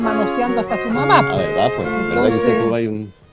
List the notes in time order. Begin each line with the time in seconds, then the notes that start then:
0.00 C#4 F4 G#4 C#5
0.45 F#3 F#4 A#4
0.68 C5 D#5
0.91 C#3 G#4 C#5 F5
1.35 G#3 C5 D#5
1.81 A3 F4 F5
2.26 A#3 A#4 C#5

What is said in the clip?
manoseando hasta su mamá. Ah, ¿verdad? Pues, ¿verdad que usted tuvo ahí un...